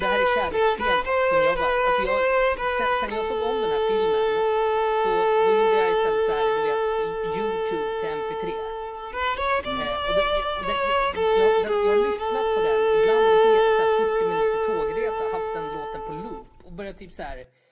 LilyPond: \new Staff \with { instrumentName = "violin" } { \time 4/4 \tempo 4 = 117 b'4 a'8 b'8 c''4 b'4 | c''4 b'4 a'2~ | a'1~ | a'1~ |
a'4.~ a'16 b'8 cis''8 d''4~ d''16~ | d''8. cis''4 a'4 gis'4 a'16~ | a'1~ | a'1 | }